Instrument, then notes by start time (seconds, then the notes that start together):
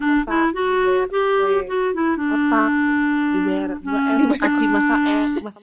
clarinet
0.00 D4
0.27 E4
0.53 F#4
1.10 G4
1.67 F#4
1.94 E4
2.16 D4
3.82 C#4
4.37 D4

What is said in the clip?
kotak, dibayar kue kotak, gitu. dibayar 2 M Dibayar kasih masa E masa